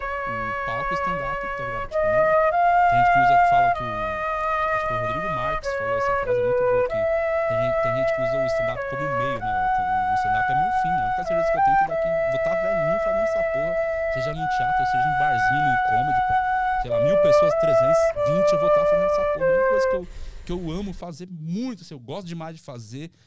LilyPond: \new Staff \with { instrumentName = "flute" } { \time 4/4 \tempo 4 = 96 cis''2. dis''4 | f''2 dis''2~ | dis''4 cis''4 b'4 e''4~ | e''2 cis''4 fis''4~ |
fis''2 e''8 g''8 e''4~ | e''2. fis''4~ | fis''2. d''4 | e''4 d''2 c''4 | }